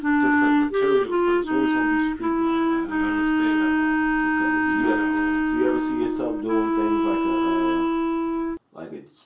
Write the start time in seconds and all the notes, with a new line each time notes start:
0.00 D4
0.70 G4
1.08 F4
1.43 D#4
2.19 E4
2.87 D#4
6.45 E4